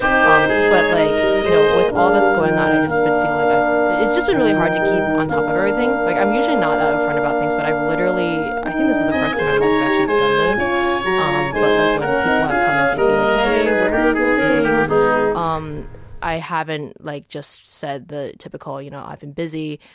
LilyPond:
<<
  \new Staff \with { instrumentName = "clarinet" } { \time 4/4 \tempo 4 = 125 c''4. cis''8 dis''2 | f''4 g''4 f''2~ | f''4 g''2 f''4~ | f''1~ |
f''2 g''4 gis''4 | ais''4 gis''2 ais''4 | gis''4 fis''4 f''4 dis''4 | cis''8 b'8 ais'8 gis'8 ais'4 gis'4 | }
  \new Staff \with { instrumentName = "oboe" } { \time 4/4 g'4 gis'4 ais'4 c''4 | ais'1~ | ais'1~ | ais'1~ |
ais'2. dis''8 c''8 | cis''4 c''4 cis''2 | c''4 ais'4 gis'4 ais'4~ | ais'8 gis'8 g'8 gis'4 g'8 dis'4 | }
  \new Staff \with { instrumentName = "horn" } { \time 4/4 dis'2. gis'4 | d'4 dis'4 d'2~ | d'4 dis'2 d'4~ | d'1~ |
d'2 dis'4. gis'8~ | gis'8 g'8 gis'4 f'4 fis'8 f'8 | dis'4 cis'8 dis'8 f'8 cis'8 ais4 | dis'4. b8 cis'8 ais8 b4 | }
  \new Staff \with { instrumentName = "tuba" } { \time 4/4 c'8 ais8 gis4. g8 gis8 ais8 | gis8 g8 f8 dis8 ais2~ | ais4 dis8 f8 g8 dis8 ais4~ | ais1~ |
ais2 dis'8 d'8 c'8 ais16 gis16 | dis'4 gis4 cis'4 fis4 | gis4 ais8 c'8 cis'4 g4 | gis4 dis'4 dis4 gis4 | }
>>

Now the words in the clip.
Um, but like you know with all that's going on i just been feel like i've it's just been really hard to keep on top of everything. Like i'm usually not that upfront about things but i've literally i think this is the first time in my life i've actually done this. Um, but like when people have come in to be like hey where's the thing? Um, I haven't like just said the typical, you know, I've been busy.